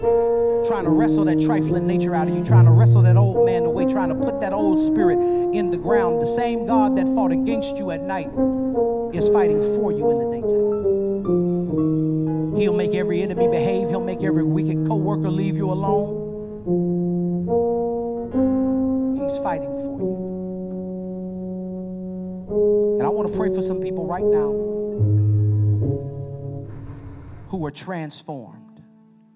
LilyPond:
\new Staff \with { instrumentName = "tuba" } { \time 4/4 \tempo 4 = 72 ais4 dis4 f4 ais,4 | ais8 c'8 cis'8 dis'8 f'4 ais4 | c'4 cis'4 c'8 ais8 gis4 | ais8 gis8 g8 f8 dis4 gis4 |
ais4 dis2 gis4 | f4 ais4 c'4 cis'4 | fis2. gis4 | fis4 gis4 gis,4 cis4 | }